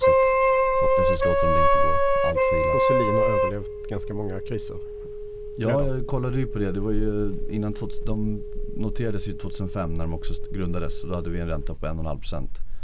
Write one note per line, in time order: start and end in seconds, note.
0.01 1.18 C5
1.18 2.34 C#5
2.34 3.51 C5
3.52 11.75 G#4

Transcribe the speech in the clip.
Så att förhoppningsvis låter de det inte gå allt för illa. Och Selin har överlevt ganska många kriser. Ja, jag kollade ju på det. Det var ju innan 2000, de noterades ju 2005 när de också grundades. Då hade vi en ränta på 1,5 procent.